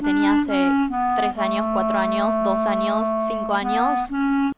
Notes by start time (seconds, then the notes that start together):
0.00 D4
0.45 C#4
0.89 B3
1.34 A3
3.61 B3
4.09 C#4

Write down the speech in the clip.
tenía hace tres años, cuatro años, dos años, cinco años.